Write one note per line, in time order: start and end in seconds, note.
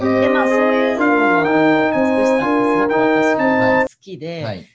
0.00 0.97 C4
0.00 0.49 G4
0.00 0.95 C5
0.00 0.99 D#5
0.50 0.97 G#4
0.95 1.44 D4
0.95 1.44 F4
0.95 1.92 A#4
0.95 1.44 F5
1.44 2.40 D#4
1.44 1.93 D#4
1.44 1.91 G5
1.91 2.42 C4
1.91 2.43 C5
1.91 2.88 G#5
2.40 2.90 D4
2.40 2.89 F4
2.40 3.40 A#4
2.89 3.37 D#4
2.89 3.87 D#4
2.89 3.37 G5
3.37 3.86 C4
3.37 3.87 C5
3.37 3.86 A5